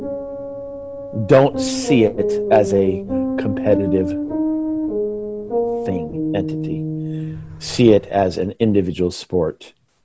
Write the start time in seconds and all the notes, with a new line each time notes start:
0.00 C#4
1.53 C4
1.83 A#3
2.16 G#3
2.46 G3
3.09 C4
3.67 D4
4.29 D#4
4.88 G#3
5.50 A#3
6.09 D#3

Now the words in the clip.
Don't see it as a competitive thing, entity. See it as an individual sport